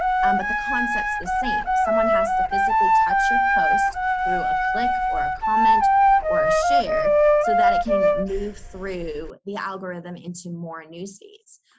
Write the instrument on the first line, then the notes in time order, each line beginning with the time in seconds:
flute
0.00 F#5
0.39 G#5
1.25 F#5
1.42 G#5
1.64 F#5
1.85 E5
2.26 F#5
2.50 G5
2.68 A5
3.08 G5
3.93 F#5
5.41 A5
5.80 G5
6.22 D#5
6.62 F5
6.85 D#5
7.03 D5
7.43 F5
7.87 D5